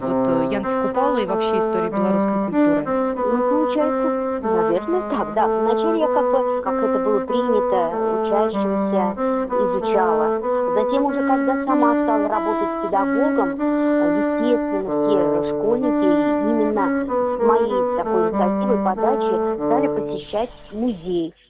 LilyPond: \new Staff \with { instrumentName = "bassoon" } { \time 4/4 \tempo 4 = 95 c4 c'8 b8 a4 g4 | d'8 c'8 b4 c'4 a8 gis8~ | gis8 a4 b4 c'4 b8~ | b8 a4 g4 c'8 b8 a8~ |
a8 b4 cis'4 d'4 e'8~ | e'8 cis'4 d'2 d8~ | d4 d'4. cis'8 b8 ais8 | b8 a8 g4 a4 d4 | }